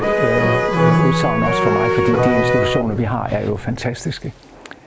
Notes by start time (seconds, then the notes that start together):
0.00 G#3 G#4 B4 D#5
0.41 F#3
0.73 E3 C#5
1.43 F#3 F#4 A#4
2.13 B2 B4 D#5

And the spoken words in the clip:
øh, øh, udsagn også for mig, fordi de institutioner, vi har, er jo fantastiske.